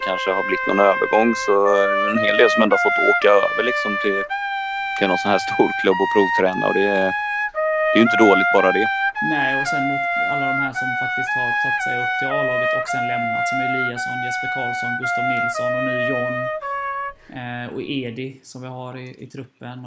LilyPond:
\new Staff \with { instrumentName = "trumpet" } { \time 4/4 \tempo 4 = 112 c''2. d''4 | dis''4 f''4 d''2 | g''2. ais''4 | gis''2 dis''4 f''4 |
g''4 gis''4 f''2 | fis''4 gis''4 fis''4 dis''4 | f''2 fis''2 | f''4 dis''2 cis''4 | }